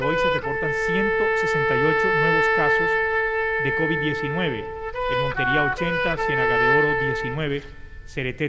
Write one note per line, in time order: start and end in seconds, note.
0.00 0.41 B4
0.42 4.93 A4
4.93 5.34 B4
5.35 5.76 F#4
5.77 6.17 B4
6.17 7.40 A4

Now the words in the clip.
hoy se reportan 168 nuevos casos de COVID-19. En Montería 80, Ciénaga de Oro 19, Cereté